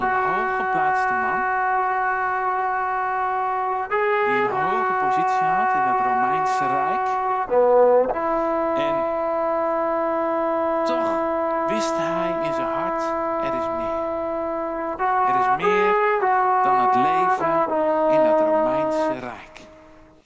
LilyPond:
\new Staff \with { instrumentName = "trombone" } { \time 4/4 \tempo 4 = 100 fis'1~ | fis'2~ fis'8 gis'4 fis'8~ | fis'1~ | fis'8 b4 e'2~ e'8~ |
e'1~ | e'1~ | e'4 fis'4 gis'4 fis'4~ | fis'4 e'8 dis'2~ dis'8 | }